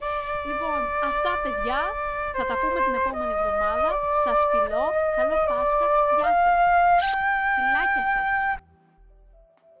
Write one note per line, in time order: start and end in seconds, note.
0.00 2.34 D5
2.34 3.12 C5
3.12 3.90 D#5
3.90 4.68 D5
4.69 5.47 D#5
5.47 6.23 D5
6.23 7.01 F5
7.01 8.56 G5